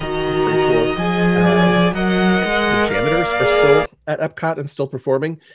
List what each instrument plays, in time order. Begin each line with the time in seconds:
0.00 cello D#3, viola F#4, violin D#5 A#5
0.96 cello F3, viola G#4, violin G#5
1.45 violin D5
1.92 cello F#3, viola A#4, violin D#5 F#5
2.44 cello G#3
2.89 cello A#3, violin D5 F5
3.39 viola G#4